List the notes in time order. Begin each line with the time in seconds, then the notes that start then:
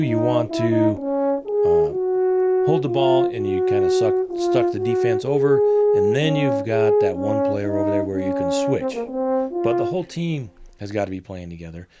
0.00 D#4
0.49 E4
0.70 D#4
0.95 C#4
1.45 G#4
1.89 F#4
2.85 F4
3.32 F#4
4.29 F4
4.75 F#4
5.23 G#4
6.18 C#4
6.68 G#4
7.11 C#4
7.61 D#4
8.10 C#4
8.79 C4
8.94 A#3
9.06 C4
9.50 F4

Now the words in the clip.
You want to uh, hold the ball and you kind of suck stuck the defense over, and then you've got that one player over there where you can switch. But the whole team has got to be playing together.